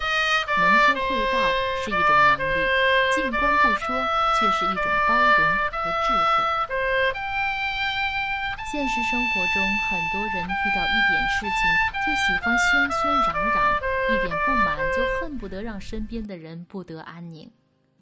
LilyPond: \new Staff \with { instrumentName = "oboe" } { \time 4/4 \tempo 4 = 126 dis''4 d''4 c''2 | d''4 c''2 d''4 | e''2 d''2 | e''2 c''4 g''4~ |
g''2 a''2~ | a''2 g''2 | a''4 g''4 f''4 e''4 | d''4 c''4 d''4 c''4 | }